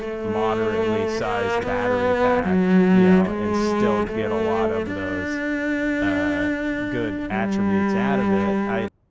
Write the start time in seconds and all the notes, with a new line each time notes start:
0.00 A3
1.21 A#3
1.62 B3
2.43 F#3
3.26 G#3
4.07 A3
4.86 D4
7.29 G3